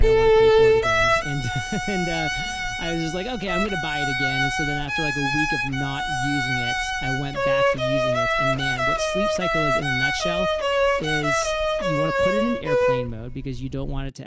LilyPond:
\new Staff \with { instrumentName = "violin" } { \time 4/4 \tempo 4 = 147 a'2 e''4 fis''4~ | fis''1~ | fis''8 e''8 fis''2. | gis''2 fis''2~ |
fis''2 cis''4 dis''4 | e''4 fis''8 e''8 dis''4 e''4 | fis''4 dis''4 cis''4 fis''8 e''8 | dis''4 cis''2 b'4 | }